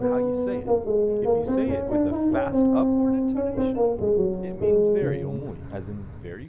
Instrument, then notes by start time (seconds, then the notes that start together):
tuba
0.00 B3
0.67 A#3
0.85 G#3
1.24 A#3
1.47 C4
1.68 C#4
1.90 D4
2.10 D#4
2.32 C#4
2.51 C4
3.34 C#4
3.57 C4
3.76 A#3
4.00 G#3
4.17 F#3
4.60 G#3
5.01 C#3